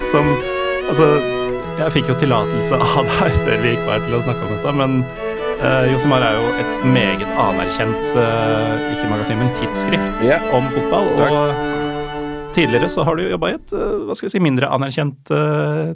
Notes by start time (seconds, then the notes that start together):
0.00 B3 D#4 F#4 B4
0.40 A#3 F#4 C#5
0.80 B3 B4 D#5
1.18 B2
1.52 E5
1.62 E3 G#4
5.15 A3 A4 C#5
5.38 B3 D5
5.56 C#4 E4 A4
5.79 A3 C#4
5.98 D4 F#5
6.17 C#4
6.39 B3 B4
6.58 A3
6.80 G3 E5
7.18 A3 C#4 A4
7.42 G3
7.63 A3
8.01 D3 D4 F#5
8.93 D4
9.12 C#4
9.32 B3 B4
9.52 A3
9.71 G3 E5
10.12 A3 A4
10.55 C#4
10.95 D3 D4 F#5
12.54 D4 F#4 A5